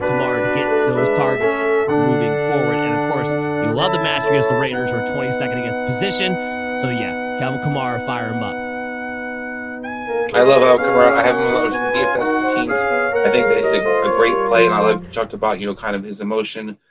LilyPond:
<<
  \new Staff \with { instrumentName = "trumpet" } { \time 4/4 \tempo 4 = 128 b'2 e''2 | fis''1 | a''2 fis''2~ | fis''1~ |
fis''1~ | fis''4 gis''4 dis''4 f''4 | fis''4 gis''4 fis''4 f''4 | fis''8 f''8 dis''4 cis''4 c''4 | }
  \new Staff \with { instrumentName = "horn" } { \time 4/4 fis'2 b'4 a'4~ | a'1~ | a'4 cis''4 b'2~ | b'1~ |
b'1~ | b'4. ais'8 b'8 ais'8 gis'4 | ais'4 b'4 ais'8 c''8 cis''4~ | cis''4. c''4 ais'4 a'8 | }
  \new Staff \with { instrumentName = "trombone" } { \time 4/4 d'2. cis'4 | d'1 | e'2 dis'2~ | dis'1~ |
dis'1~ | dis'2 gis'4 cis'4~ | cis'8 fis'4 f'8 fis'4 gis'4 | ais'4. f'2~ f'8 | }
  \new Staff \with { instrumentName = "tuba" } { \time 4/4 b4. a8 gis4 a4 | d2. d'4 | cis'4 a4 b2~ | b1~ |
b1~ | b4. ais8 gis8 ais8 b8 cis'8 | ais8 dis'8 b8 cis'8 dis'4 cis'8 b8 | ais8 gis8 g8 a8 ais8 g8 f4 | }
>>